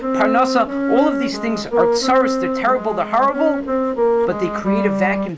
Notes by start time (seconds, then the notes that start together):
0.00 C4
0.66 C#4
1.31 G#3
1.70 A#3
2.00 C4
2.64 G#3
3.29 C#4
3.66 C4
3.95 A#3
4.29 G#3
4.63 G3